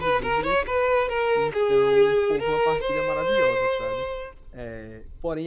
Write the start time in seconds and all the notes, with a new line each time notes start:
0.00 B4
0.22 A#4
0.43 C#5
0.66 B4
1.08 A#4
1.53 G#4
2.39 A#4
2.80 C5